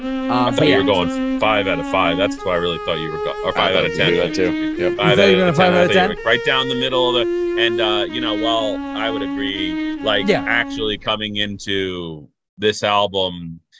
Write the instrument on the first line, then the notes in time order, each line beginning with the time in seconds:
viola
0.00 C4
0.47 C#4
0.92 C4
1.42 C#4
2.37 G#4
3.81 A#4
4.27 D#4
4.75 F4
4.96 F#4
5.22 G#4
6.17 A#4
6.92 F4
8.08 D#4
8.57 C#4
9.53 D#4
9.97 C#4